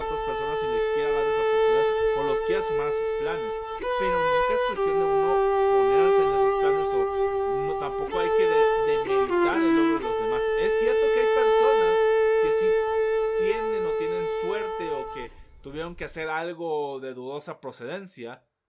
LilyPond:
\new Staff \with { instrumentName = "violin" } { \time 4/4 \tempo 4 = 126 a'1~ | a'1 | b'2 g'2~ | g'1~ |
g'4 a'2 g'8 f'8 | e'4 a'2.~ | a'1~ | a'1 | }